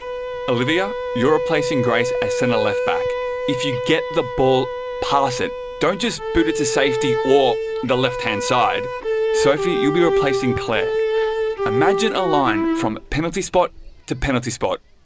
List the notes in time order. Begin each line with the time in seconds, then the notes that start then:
0.00 B4
6.16 A4
7.88 B4
9.02 A4
9.57 G4
10.73 A4
11.57 G4
12.16 F#4
12.44 E4